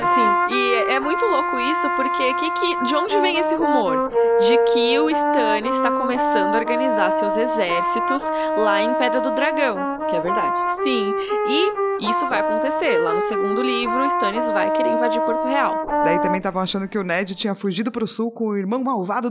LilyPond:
\new Staff \with { instrumentName = "trombone" } { \time 4/4 \tempo 4 = 117 f'4 g'4 f'2~ | f'2 d'8 dis'8 d'8 c'8 | ais2 d'4 c'4 | d'4 dis'2 f'4 |
dis'2. cis'8 dis'8 | f'4 g'4 gis'4 g'8 f'8 | dis'4 ais'8 gis'8 g'4 f'4 | dis'2. d'4 | }